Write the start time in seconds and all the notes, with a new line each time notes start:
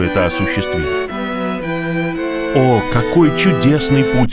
0.00 B3 D4 B4 G5
0.28 E4 C#5
0.53 F#4 D5 F#5
0.81 A3 C#5
1.08 G3 B3 B4 E5
1.32 F#3
1.62 E3 E4 G5
2.14 A3 C5 F#5
2.68 B3 D#4 B4
2.94 A4
3.19 E3 B3 G4 E5
3.75 A3 C4 A4 F#5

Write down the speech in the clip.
это осуществили. О, какой чудесный путь